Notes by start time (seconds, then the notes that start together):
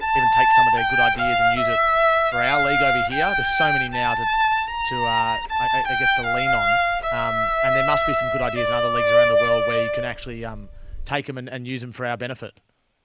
0.00 A5
0.77 G5
1.18 F5
1.56 E5
2.32 F5
3.10 G5
3.92 A5
4.67 A#5
5.49 A5
5.84 G5
6.23 F5
7.02 E5
8.55 D5